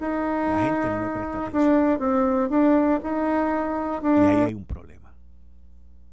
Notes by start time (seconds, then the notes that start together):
0.00 D#4
1.52 D4
1.98 C4
2.49 D4
3.03 D#4
4.02 D4